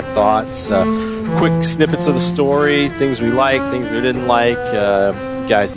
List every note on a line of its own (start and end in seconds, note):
0.01 0.64 C4
0.65 1.26 A3
1.26 1.90 E3
1.91 2.54 F3
2.58 2.90 F4
2.90 3.19 E4
3.19 3.50 D4
3.51 3.83 C#4
3.83 4.15 D4
4.17 4.48 C4
4.48 5.12 B3
5.12 5.74 C4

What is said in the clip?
thoughts, uh, quick snippets of the story, things we like, things we didn't like. Uh, guys